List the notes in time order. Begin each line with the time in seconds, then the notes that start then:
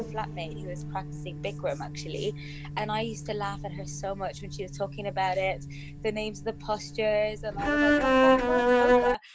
0.00 D3
7.65 D4
8.01 C4
8.39 B3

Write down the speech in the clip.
flatmate who was practicing Bikram actually, and I used to laugh at her so much when she was talking about it, the names of the postures, and I was like, "What's that called? Cobra?"